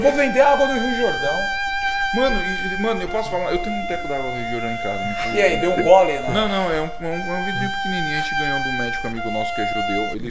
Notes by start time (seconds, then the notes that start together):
0.00 G5
3.07 F5
7.10 G5
9.16 F5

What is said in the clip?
vou vender a água do Rio Jordão. Mano, e, mano, eu posso falar, eu tenho um teco d'água do Rio Jordão em casa. e aí, deu um gole? Não, não, não é, um, é, um, é um vidrinho pequenininho. A gente ganhou de um médico amigo nosso que é judeu. Ele,